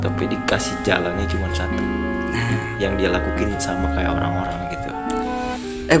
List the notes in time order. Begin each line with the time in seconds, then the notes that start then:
0.00 G#3 C4 G#4 D#5
1.38 C#3 C#5
1.44 F4
2.79 C4 D#4 D#5
3.49 C#4 F5
4.89 A3 A4 F#5
5.23 G#3 B4